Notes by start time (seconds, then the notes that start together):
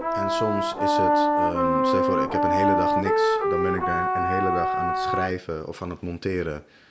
0.00 E4
0.77 D4
1.53 C4
2.32 D4
3.04 A4
3.40 G4
3.80 F#4